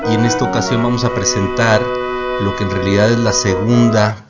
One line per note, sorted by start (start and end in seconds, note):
0.00 0.21 D#3
0.00 0.44 D#4
0.00 0.42 B4
0.00 0.66 F#5
0.21 0.40 E3
0.40 0.84 F#3
0.40 0.64 C#4
0.40 0.85 A#4
0.64 3.67 F#4
0.64 0.87 E5
0.85 3.21 B2
0.85 4.09 B4
0.85 3.68 D#5
3.21 3.43 B3
3.45 3.66 A#3
3.66 4.09 G#3
3.66 4.10 G#4
3.66 4.10 E5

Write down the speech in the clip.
y en esta ocasión vamos a presentar lo que en realidad es la segunda